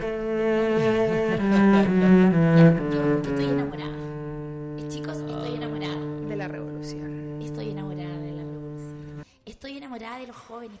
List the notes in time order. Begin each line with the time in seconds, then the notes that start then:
0.00 A3
1.38 G3
1.86 F#3
2.31 E3
2.78 D3
3.23 C#3
3.70 D3